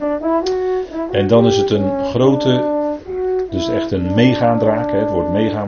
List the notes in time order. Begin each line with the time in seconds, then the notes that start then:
0.00 D4
0.21 E4
0.42 F#4
0.90 E4
1.09 F#4
1.32 G4
1.71 C#4
2.16 D4
3.05 F#4
3.48 E4
3.92 D4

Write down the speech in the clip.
En dan is het een grote, dus echt een megadraak. Het woord mega